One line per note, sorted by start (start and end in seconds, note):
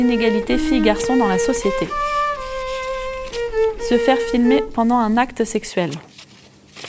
0.00 0.47 A#4
0.47 0.94 D#4
0.94 1.62 A#4
1.62 1.85 C5
1.89 2.35 D5
2.35 3.29 C5
3.32 3.51 A#4
3.51 3.75 A4
3.78 4.43 A#4
4.43 4.67 A4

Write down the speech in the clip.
inégalités filles-garçons dans la société? Se faire filmer pendant un acte sexuel?